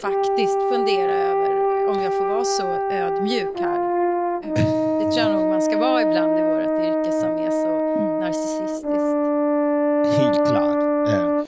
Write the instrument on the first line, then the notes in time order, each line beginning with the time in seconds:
horn
0.02 G4
3.54 F4
4.42 D#4
8.82 D4